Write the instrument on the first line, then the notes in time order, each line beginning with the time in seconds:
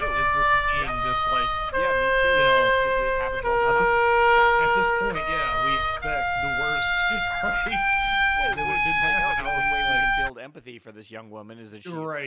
oboe
0.00 D5
0.86 D#5
1.72 C5
3.43 A#4
5.14 D#5
6.01 F5
7.70 G5
8.57 G#5
9.44 G5